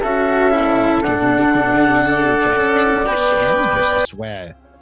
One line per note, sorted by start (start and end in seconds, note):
0.00 1.01 C#4
0.00 0.50 F#4
0.00 2.03 A4
0.00 1.02 E5
0.50 1.01 E4
1.01 2.54 D4
1.01 2.05 D4
1.01 3.05 F#5
2.05 3.07 A4
2.05 4.05 D5
2.55 3.06 C#4
3.06 4.05 B3
3.06 4.05 B4
3.06 4.05 G5